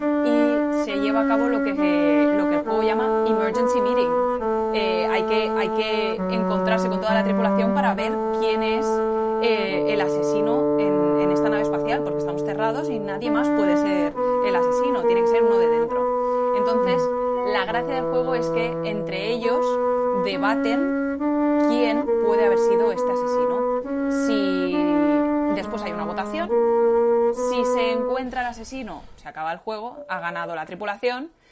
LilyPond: \new Staff \with { instrumentName = "bassoon" } { \time 4/4 \tempo 4 = 68 d'4 cis'4 d'4 a4 | b4 a2 fis4 | g4 a2 d4~ | d2. d'4 |
b4 ais4 b2 | e2 b4 cis'4 | d'4 ais4 b4 cis'4 | d'4 gis4 ais4 b4 | }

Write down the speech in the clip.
y se lleva a cabo lo que, lo que el juego llama emergency meeting, eh, hay, que, hay que encontrarse con toda la tripulación para ver quién es eh, el asesino en, esta nave espacial, porque estamos cerrados y nadie más puede ser el asesino, tiene que ser uno de dentro. Entonces, mm. la gracia del juego es que entre ellos debaten quién puede haber sido este asesino. Si después hay una votación, si se encuentra el asesino, se acaba el juego, ha ganado la tripulación.